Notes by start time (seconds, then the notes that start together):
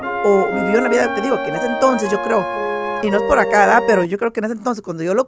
0.00 C#4 F4 G#4 F5
0.50 C4 D#4
1.00 A#3 C#4 C#5 G5
1.53 D#4
2.02 F4 G#5
2.53 G#3
3.05 G3 A#3 A#5